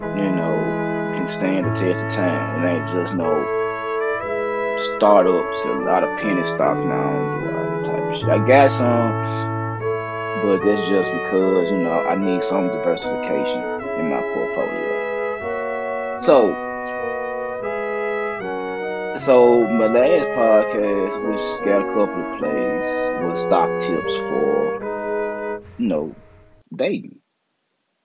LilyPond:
<<
  \new Staff \with { instrumentName = "trumpet" } { \time 4/4 \tempo 4 = 75 b'2 a'2 | cis''4 d''16 e''4 cis''4 d''8.~ | d''16 b'2 a'4.~ a'16~ | a'16 cis''4 dis''4 e''4 fis''8.~ |
fis''4~ fis''16 e''2~ e''8.~ | e''16 dis''4.~ dis''16 e''4 fis''4 | e''4 dis''4 cis''2 | dis''4 cis''2 b'4 | }
  \new Staff \with { instrumentName = "horn" } { \time 4/4 e'1 | a'4~ a'16 b'4 a'4. gis'16~ | gis'16 a'4 gis'4 e'4.~ e'16~ | e'16 a'2 b'4 cis''8.~ |
cis''16 b'8. a'16 gis'4 b'4 cis''8.~ | cis''16 b'2~ b'8. ais'4 | cis''4. c''8 gis'4 fis'8 e'8 | dis'4 gis'4 ais'4 gis'4 | }
  \new Staff \with { instrumentName = "trombone" } { \time 4/4 gis2 cis'2 | e'2.~ e'16 d'8 e'16~ | e'16 fis'4 e'8 d'8 cis'4.~ cis'16~ | cis'16 e'4 fis'4 e'4.~ e'16~ |
e'16 dis'4 e'4 gis'4 fis'8.~ | fis'2 gis'4 cis'8 dis'8 | e'8 fis'8 gis'4 e'8 dis'8 cis'4 | b2 ais4 dis'4 | }
  \new Staff \with { instrumentName = "tuba" } { \time 4/4 e2 a,2 | a4~ a16 gis4 a8 cis'8 fis8 e16~ | e16 d4 e4 a,4.~ a,16~ | a,16 a4 gis8 fis8 gis4 a8.~ |
a16 b4 cis'4 gis4 ais8.~ | ais16 b4 ais8. gis4 fis4 | cis4 gis4 cis'8 b8 ais4 | b4 f4 g4 gis4 | }
>>